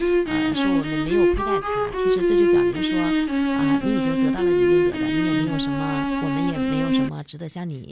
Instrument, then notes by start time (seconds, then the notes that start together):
viola
0.00 F4
0.26 D#4
0.54 C#4
0.83 D#4
1.09 F4
1.37 G4
1.62 G#4
1.93 F#4
2.18 F4
2.74 D#4
3.27 C#4
3.80 C4
4.37 F4
4.93 D#4
5.47 C#4
6.53 C4